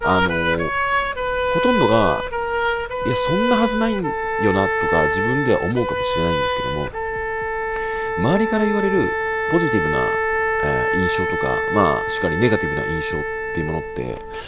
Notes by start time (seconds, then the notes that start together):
0.00 A#4
0.29 B4
0.58 C#5
1.15 B4
2.31 A#4
2.89 B4
4.03 A4
5.74 B4
6.92 A4